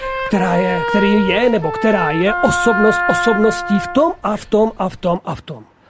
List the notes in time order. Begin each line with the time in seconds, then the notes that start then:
0.00 C5
0.31 A#4
1.61 A4
2.25 F4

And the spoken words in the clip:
která je, který je nebo která je osobnost osobností v tom a v tom a v tom a v tom.